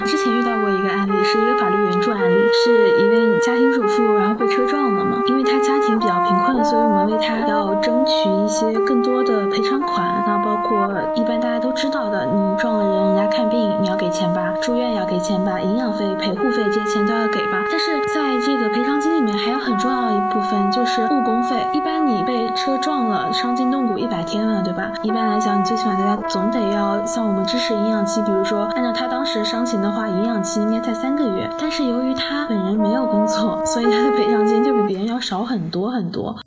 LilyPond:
\new Staff \with { instrumentName = "trombone" } { \time 4/4 \tempo 4 = 55 g'4 gis'4 ais'4. gis'8 | g'4 gis'8 f'8 d'8 dis'16 d'16 dis'4 | g'4 f'4 dis'2~ | dis'2. gis'4~ |
gis'2 fis'2~ | fis'2 e'4 fis'4 | e'1~ | e'2 dis'4 gis'4 | }